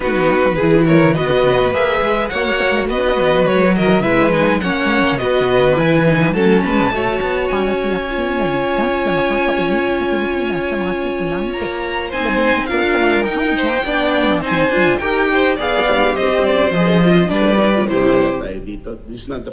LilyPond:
<<
  \new Staff \with { instrumentName = "violin" } { \time 4/4 \tempo 4 = 104 b'4. cis''8 dis''4 e''4 | fis''4 dis''4 cis''8 dis''8 e''8 gis''8 | fis''4 dis''4 gis''4 a''4~ | a''4 gis''2.~ |
gis''1 | ais''4 gis''4 f''4 g''4~ | g''4 gis''4 g''4 f''4 | dis''8 d''8 dis''4 d''4 c''4 | }
  \new Staff \with { instrumentName = "violin" } { \time 4/4 fis'4 gis'8 ais'8 b'2 | cis''4 b'4. ais'8 b'4 | cis''4 b'2 a'8 b'8 | cis''1~ |
cis''1~ | cis''4 c''4 ais'4. c''8 | d''4 c''4 ais'8 c''8 d''4 | c''2 b'4 g'4 | }
  \new Staff \with { instrumentName = "viola" } { \time 4/4 dis'4 e'4 fis'4 gis'4 | fis'2. e'8 dis'8 | cis'4 fis'4 e'8 dis'8 cis'4 | fis'2 f'2~ |
f'1~ | f'4 dis'4 f'4 dis'4 | d'4 dis'8 f'8 g'4 gis'8 g'8~ | g'4 gis'8 f'8 d'8 dis'16 f'16 e'4 | }
  \new Staff \with { instrumentName = "cello" } { \time 4/4 b4 e4 b4 ais8 gis8 | ais4 b4 fis4 gis4 | ais4 b4 e4 fis8 gis8 | a8 b8 cis'2.~ |
cis'1 | ais4 c'4 d'4 dis'4 | b4 c'8 d'8 dis'4 b4 | c'4 f4 g4 c4 | }
>>